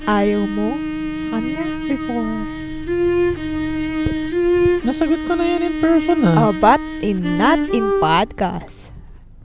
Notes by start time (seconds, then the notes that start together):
0.00 D#4
2.87 F4
3.36 D#4
4.32 F4
4.81 D#4
7.22 D4
7.68 G4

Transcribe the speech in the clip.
ayaw mo sa kanya before? Nasagot ko na yan in person ah. Uh, but in not in podcast.